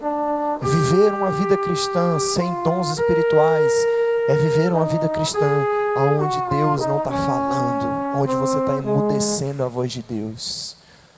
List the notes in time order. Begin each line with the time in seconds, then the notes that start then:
0.00 D4
0.62 G4
2.38 F4
2.97 A#4
4.72 D#4
5.33 G#4
6.19 F#4
6.48 F4
6.79 D#4
7.07 C#4
8.24 C4
8.82 G#3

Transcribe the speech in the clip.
Viver uma vida cristã sem dons espirituais é viver uma vida cristã onde Deus não está falando, onde você está emudecendo a voz de Deus.